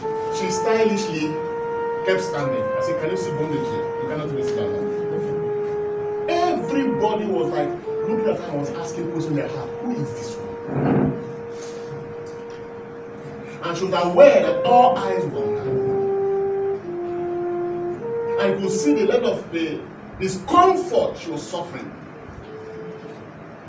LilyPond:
\new Staff \with { instrumentName = "horn" } { \time 4/4 \tempo 4 = 100 a'2 ais'2 | c''4 ais'2 gis'4~ | gis'2. ais'4 | f'4 a'4 ais'2~ |
ais'1~ | ais'1 | c''4 ais'8 gis'8 g'2 | f'2 ais'4 a'4 | }